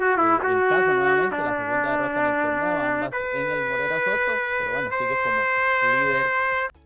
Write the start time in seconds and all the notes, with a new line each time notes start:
0.00 F#4
0.17 E4
0.42 F#4
1.31 D4
3.12 B4
4.91 C5